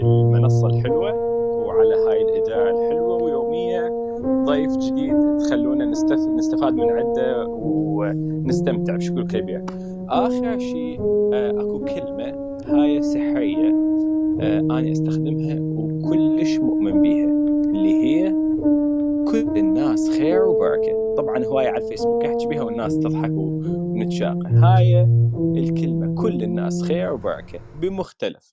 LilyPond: \new Staff \with { instrumentName = "tuba" } { \time 4/4 \tempo 4 = 71 ais,4 ais4 a4 ais4~ | ais4 c'4 d'4 dis'4 | ais4 dis4 f4 fis4 | b4 gis4 cis'4 d'4 |
dis'4 dis2 dis'4 | d'4 dis'4 d'4 dis'4 | a2 ais4 dis4 | f4 ais,4 e4 f4 | }